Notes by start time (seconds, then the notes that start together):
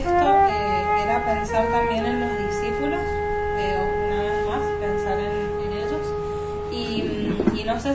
0.04 F4
0.25 G4
0.48 G#4
1.48 A#4
1.95 G#4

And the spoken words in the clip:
esto eh, era pensar también en los discípulos, eh, una vez más, pensar en, ellos. Y, y, no sé